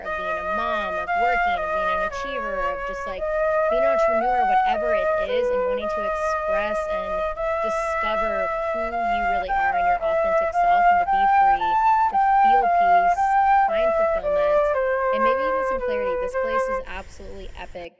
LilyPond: \new Staff \with { instrumentName = "flute" } { \time 4/4 \tempo 4 = 114 dis''2 f''4 dis''4 | cis''2 dis''4 e''4 | fis''4 dis''4 b'4 dis''4~ | dis''2 e''2~ |
e''4 f''4 g''8 f''8 e''4 | f''4 g''4 a''4 g''4 | f''4 g''4 e''4 d''4 | c''2 b'4 c''4 | }